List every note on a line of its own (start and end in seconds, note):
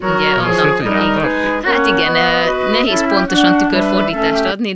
0.00 0.42 F#3
0.00 0.41 F#4
0.00 0.43 A#4
0.00 0.78 C#5
0.42 0.83 F3
0.42 0.82 G#4
0.42 0.84 G#4
0.78 1.23 G3
0.78 1.64 D#4
0.78 1.21 A#4
0.78 1.19 D#5
1.21 1.64 G#3
1.21 1.62 G#4
1.21 1.63 B4
1.63 2.04 A#3
1.63 2.06 C#4
1.63 2.45 F#4
1.63 2.03 C#5
2.03 2.86 B3
2.03 2.43 B3
2.03 2.85 D#5
2.43 2.84 F#4
2.43 2.86 B4
2.85 3.30 C#4
2.85 3.27 E4
2.85 3.07 A4
2.85 3.26 E5
3.09 3.27 G4
3.27 4.09 D4
3.27 3.70 D4
3.27 3.68 F#4
3.27 3.71 F#5
3.70 4.11 G3
3.70 4.12 B4
3.70 4.52 E5
4.11 4.52 A3
4.11 4.52 C#4
4.11 4.32 A4
4.33 4.52 G4